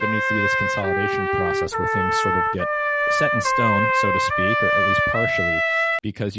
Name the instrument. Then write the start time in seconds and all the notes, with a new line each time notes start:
trumpet
0.00 C5
0.83 G4
1.71 A4
2.59 D5
3.44 C5
4.29 D5
5.14 E5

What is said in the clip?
there needs to be this consolidation process where things sort of get set in stone, so to speak, or at least partially, because